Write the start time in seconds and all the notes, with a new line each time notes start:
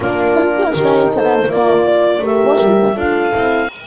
0.00 A#3 D4 F4 A#4
0.73 D#3 D#4 G4
1.13 A4 C5
1.48 A#3 F4 A#4 D5
1.85 D5
2.19 A3 G4 A#4
2.25 E5
2.59 G3
2.95 D4 F4 A4 F5
3.31 C4 E4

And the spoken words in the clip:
تلویزیون آشنای صدای آمریکا واشنگتن